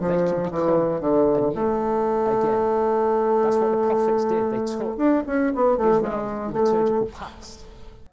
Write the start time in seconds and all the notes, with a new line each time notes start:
0.00 F3
0.51 E3
1.00 D3
1.54 A3
4.97 D4
5.26 C#4
5.54 B3
5.77 A3
6.01 G#3
6.52 A3